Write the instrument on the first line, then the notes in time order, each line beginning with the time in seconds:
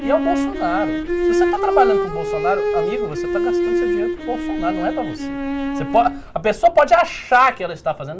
viola
0.00 C#4
0.54 D#4
1.07 F4
1.56 G4
2.07 G#4
3.13 F4
4.18 D#4
5.17 C#4